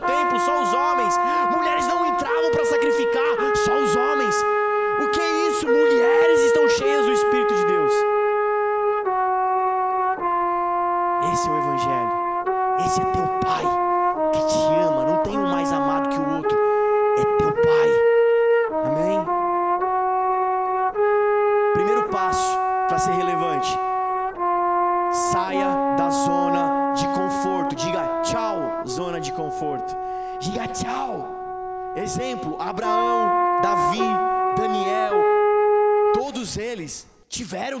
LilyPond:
\new Staff \with { instrumentName = "trombone" } { \time 4/4 \tempo 4 = 53 f'2 ais'4 gis'4~ | gis'4 ais'4 gis'2 | fis'4 f'2 fis'4 | f'8 dis'4 cis'4 gis'4 ais'8~ |
ais'8 dis'8 f'8 fis'4 gis'4 fis'8~ | fis'4. f'4 cis'4.~ | cis'8 e'4 fis'2~ fis'8~ | fis'4 f'4 fis'4 gis'4 | }